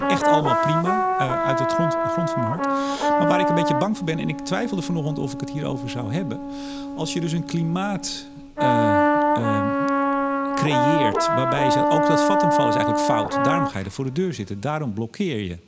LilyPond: \new Staff \with { instrumentName = "trombone" } { \time 4/4 \tempo 4 = 140 cis'8 d'8 e'4 fis'4 e'4~ | e'2 cis'4 d'4~ | d'4 cis'2.~ | cis'1~ |
cis'1 | d'2 cis'2~ | cis'4 d'4 e'4 d'4~ | d'2. cis'4 | }